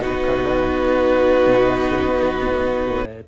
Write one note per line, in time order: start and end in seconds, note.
0.00 3.06 B3
0.00 3.05 D#4
0.00 3.05 F#4
0.00 3.06 B4